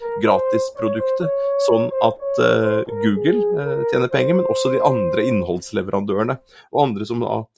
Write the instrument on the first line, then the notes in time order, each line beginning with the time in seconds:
horn
0.00 A#4
0.24 C5
0.75 C#5
0.98 C5
1.21 C#5
1.90 C5
2.18 C#5
2.61 C5
2.88 A#4
3.13 G#4
3.61 A#4
4.10 C5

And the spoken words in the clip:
gratisproduktet, sånn at uh, Google uh, tjener penger, men også de andre innholdsleverandørene og andre som da